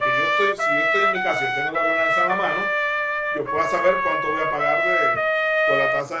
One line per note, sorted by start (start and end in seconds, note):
0.00 0.57 D5
0.58 1.14 E5
1.14 1.71 F#5
1.74 2.28 E5
2.28 3.43 D5
3.45 4.59 C#5
4.59 5.16 E5
5.16 6.01 D#5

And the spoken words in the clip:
que yo estoy, si yo estoy en mi casa y yo tengo la ordenanza en la mano, yo pueda saber cuánto voy a pagar de, por la tasa